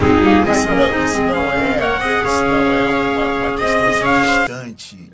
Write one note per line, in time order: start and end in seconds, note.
0.00 0.20 G#3
0.00 0.21 C4
0.00 0.43 D#4
0.00 0.45 G#4
0.20 0.42 G3
0.20 0.45 A#3
0.43 0.67 G#3
0.43 0.65 C4
0.43 1.77 G#4
0.43 1.33 D#5
0.65 0.89 A#3
0.65 0.88 C#4
0.89 1.13 C4
0.89 1.12 D#4
1.12 1.35 G#3
1.12 1.32 C4
1.32 1.77 C#4
1.32 1.57 C#4
1.32 1.78 F5
1.59 1.78 C4
1.78 1.98 A#3
1.78 2.00 A#4
1.78 2.00 C#5
1.78 2.25 F#5
1.98 2.21 C4
1.98 4.47 G#4
1.98 2.23 D#5
2.24 3.59 C#4
2.24 3.58 C#5
2.24 3.59 F5
3.58 4.00 C4
3.58 4.02 D#5
3.58 4.05 D#5
4.00 4.45 C#4
4.00 4.24 C#5
4.00 4.47 F5
4.27 4.47 C5